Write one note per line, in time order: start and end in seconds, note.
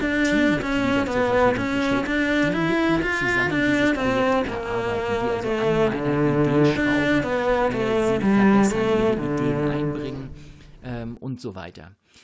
0.00 0.60 D4
0.61 1.06 C#4
1.06 1.55 B3
1.57 2.05 C#4
2.06 2.52 D4
2.52 3.01 E4
3.02 3.50 F4
3.50 3.95 D4
3.95 4.43 C4
4.47 5.43 A#3
5.43 5.91 A3
5.92 6.75 D3
6.75 7.23 D4
7.23 7.71 B3
7.72 8.20 A3
8.22 8.70 G3
8.70 9.17 A3
9.17 10.14 D3